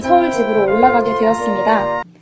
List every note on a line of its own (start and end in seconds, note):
0.00 0.32 C4
0.00 0.68 E4
0.00 1.36 C5
0.00 0.67 G5
0.32 0.66 A#3
0.67 1.37 A3
0.67 2.03 F4
0.67 1.01 F5
1.04 1.21 C6
1.21 2.03 A#5
1.37 2.03 A#3
1.37 2.03 D5